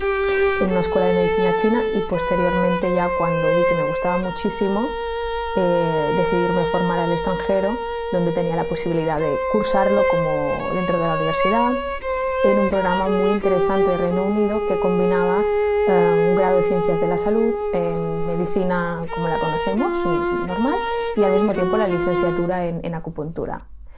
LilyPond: \new Staff \with { instrumentName = "violin" } { \time 4/4 \tempo 4 = 85 g'4 a'2 b'4 | c''2 ais'2~ | ais'1~ | ais'4 c''2 cis''4~ |
cis''4 c''4 ais'8 gis'8 g'4 | gis'1~ | gis'2. ais'4 | f'4 ais'4 gis'8 fis'8 f'4 | }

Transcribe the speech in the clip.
en una escuela de medicina china, y posteriormente ya cuando vi que me gustaba muchísimo, eh, decidirme formar al extranjero, donde tenía la posibilidad de cursarlo como dentro de la universidad, en un programa muy interesante de Reino Unido que combinaba eh, un grado de ciencias de la salud en medicina como la conocemos, normal, y al mismo tiempo la licenciatura en, acupuntura.